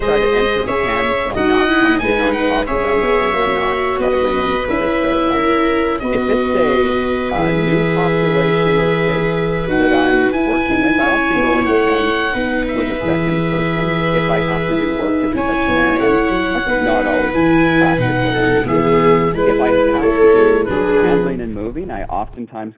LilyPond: <<
  \new Staff \with { instrumentName = "oboe" } { \time 4/4 \tempo 4 = 90 dis''4 e''4 fis''4 gis''8 fis''8 | e''2 dis''4 e''4~ | e''4 dis''2 e''4~ | e''2~ e''8 fis''4 gis''8~ |
gis''4. fis''4. e''4~ | e''2. gis''4 | fis''2 gis''4 fis''4 | e''4 b'4 cis''4 b'4 | }
  \new Staff \with { instrumentName = "viola" } { \time 4/4 c''4 cis''4 dis''4 b'4 | cis''2 b'2 | ais'4 b'2.~ | b'1~ |
b'8 cis''2 b'4.~ | b'2. cis''4~ | cis''4 b'2~ b'8 a'8 | gis'4 b'4 a'4 gis'4 | }
  \new Staff \with { instrumentName = "viola" } { \time 4/4 gis'2 fis'8 e'8 dis'4 | gis'4 fis'2 e'4~ | e'4 fis'2 gis'4~ | gis'2~ gis'8 fis'4 e'8~ |
e'2~ e'8 dis'4 gis'8~ | gis'2. e'4~ | e'4 dis'4 e'4 dis'4 | b4 e'2 d'4 | }
  \new Staff \with { instrumentName = "tuba" } { \time 4/4 gis4 cis'4 dis'4 gis4 | cis'8 b8 ais4 b4 cis'4~ | cis'4 b2 e4~ | e2~ e8 dis'4 e'8 |
dis'8 cis'8 b8 a4 b4 e8~ | e2 e'8 dis'8 cis'8 b8 | a8 fis8 b4 e4 b,4 | e4 gis4 a8 gis8 fis8 f8 | }
>>